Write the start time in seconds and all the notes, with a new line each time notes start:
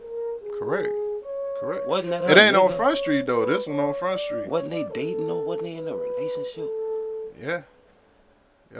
0.00 A#4
0.40 G#4
1.22 C#5
2.03 C5
2.48 C#5
3.26 B4
3.66 C#5
4.08 D5
4.48 C#5
4.70 D5
4.90 A4
5.74 B4
6.54 A4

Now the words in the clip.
Correct. Correct. Wasn't that her It ain't on nigga? Front Street though. This one on Front Street. Wasn't they dating or Wasn't they in a relationship? Yeah. Yeah.